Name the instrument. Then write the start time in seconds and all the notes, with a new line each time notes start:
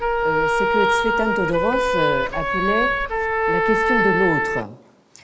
oboe
0.00 A#4
1.52 B4
2.31 C#5
3.09 A4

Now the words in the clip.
euh, ce que Tsvetan Todorov euh, appelait la question de l'autre.